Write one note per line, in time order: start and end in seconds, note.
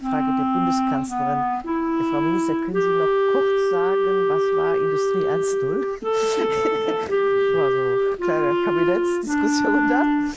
0.00 1.07 C4
1.07 1.62 B3
1.64 2.71 E4
2.71 5.99 G4
6.01 7.08 A4
7.08 8.17 G4
8.18 9.24 F4
9.24 10.33 D4